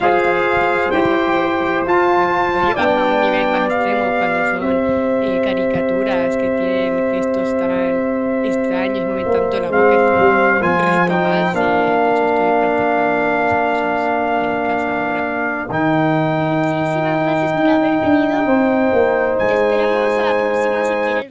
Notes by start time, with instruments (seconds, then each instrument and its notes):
0.00 tuba F4, trombone G#4, horn C5, trumpet F5
0.91 tuba E4, trombone G4, trumpet G5
1.85 tuba F4, trombone F4, trumpet A5
2.73 tuba B3, trombone D4, horn D5, trumpet G5
3.69 trombone G4, trumpet F5
4.60 tuba C4, horn C5, trumpet E5
9.25 tuba A#3
9.68 tuba G#3, trombone C4, trumpet F5
10.18 tuba G3
10.61 tuba F3, trombone F4, trumpet G#5
11.07 trombone D#4, trumpet G5
11.53 tuba A#3, trombone D4, trumpet F5
12.00 horn A#4
15.69 tuba D#3, trombone D#4, trumpet G5
17.54 tuba D#4
18.03 tuba D4
18.45 tuba C4, horn C5
18.92 tuba A#3
19.38 tuba G#3, trumpet G#5